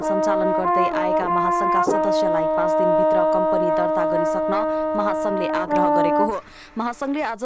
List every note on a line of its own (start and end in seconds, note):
0.00 0.63 D#4
0.63 0.91 F4
0.91 1.23 D#4
1.24 1.87 F4
1.89 5.67 D#4
5.67 6.30 D4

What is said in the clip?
सञ्चालन गर्दै आएका महासंघका सदस्यलाई पाँच दिनभित्र कम्पनी दर्ता गरिसक्न महासंघले आग्रह गरेको हो। महासंघले आज